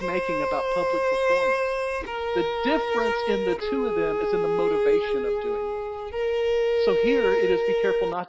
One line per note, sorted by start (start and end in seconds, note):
0.00 2.03 C5
2.06 3.59 A#4
3.59 6.11 G#4
6.11 8.13 A#4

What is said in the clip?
making about public performance. The difference in the two of them is in the motivation of doing them. So here it is be careful not